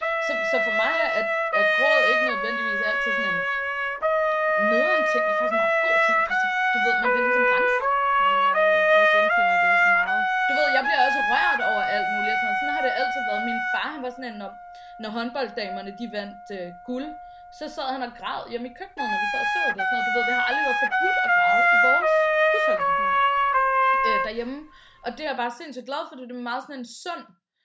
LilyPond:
\new Staff \with { instrumentName = "trumpet" } { \time 4/4 \tempo 4 = 79 e''2 dis''4 cis''4~ | cis''4~ cis''16 dis''2 e''8.~ | e''16 fis''4 b'4 cis''4 dis''8.~ | dis''16 f''4 fis''4 gis''4 fis''8.~ |
fis''2~ fis''16 f''4.~ f''16~ | f''1~ | f''4 gis''4 fis''4 gis''8 fis''8 | f''4 dis''4 cis''4 c''4 | }